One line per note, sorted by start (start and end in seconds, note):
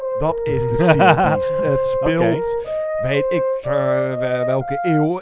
0.00 0.24 C5
0.24 1.20 A#4
1.20 2.17 C5
2.17 2.65 A#4
2.65 3.13 D#5
3.13 3.62 C5
3.63 4.10 D5
4.10 4.58 D#5
4.60 5.08 F5